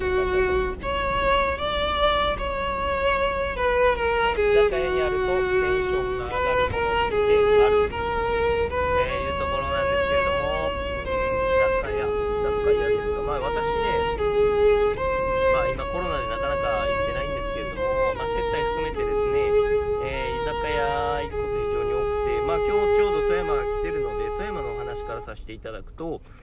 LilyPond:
\new Staff \with { instrumentName = "violin" } { \time 4/4 \tempo 4 = 76 fis'4 cis''4 d''4 cis''4~ | cis''8 b'8 ais'8 gis'8 fis'2 | b'8 ais'8 gis'4 ais'4 b'8 cis''8~ | cis''2 c''4 gis'4~ |
gis'4 ais'4 gis'4 c''4 | cis''2~ cis''8 c''8 ais'4 | gis'4. ais'4. gis'4~ | gis'1 | }